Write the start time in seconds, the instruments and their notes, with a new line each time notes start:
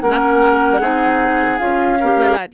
0.00 bassoon A#3, clarinet C#4, oboe A#4, flute F#5
0.80 bassoon C4, clarinet D#4, oboe G#4
1.58 bassoon C#4, clarinet F4, flute F5
2.00 clarinet G4, oboe A#4